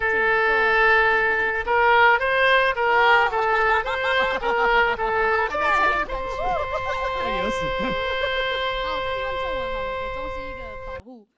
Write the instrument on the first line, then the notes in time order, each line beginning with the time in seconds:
oboe
0.00 A4
1.66 A#4
2.19 C5
2.75 A#4
3.31 A4
3.84 C5
4.41 A#4
4.97 A4
5.50 D5
6.08 C5